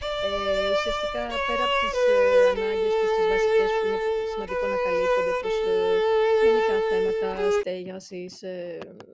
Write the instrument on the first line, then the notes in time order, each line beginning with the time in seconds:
violin
0.01 D5
1.30 C#5
1.93 B4
2.55 A4
4.47 B4
5.43 A4
7.36 G#4